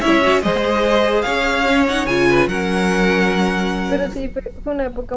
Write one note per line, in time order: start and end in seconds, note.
0.00 0.42 C#4
0.00 0.21 E4
0.00 0.41 C#5
0.00 0.41 E5
0.21 0.42 F#4
0.42 1.24 G#3
0.42 1.66 G#4
0.42 1.24 C5
0.42 1.21 D#5
1.21 2.06 C#4
1.21 2.27 C#5
1.21 1.83 F5
1.66 1.86 C#4
1.88 2.09 D#4
1.88 2.06 F#5
2.06 2.46 C#3
2.06 2.50 F4
2.06 2.47 G#5
2.29 2.49 B4
2.46 4.11 F#3
2.46 4.14 C#4
2.46 4.13 A#4
2.46 4.13 F#5